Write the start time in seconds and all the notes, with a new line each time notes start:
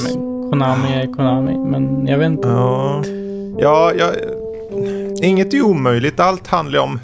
0.00 B3
1.18 C4
2.35 G3
3.53 A3
4.70 G3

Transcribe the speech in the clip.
yes. men Konami är Konami. Men jag vet inte. Ja, ja, ja inget är omöjligt. Allt handlar om